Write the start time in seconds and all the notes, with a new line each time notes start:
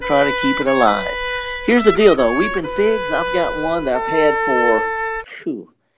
0.01 B4
0.65 C#5
0.86 B4
1.76 E5
1.99 D#5
2.17 C#5
2.62 B4
3.93 A4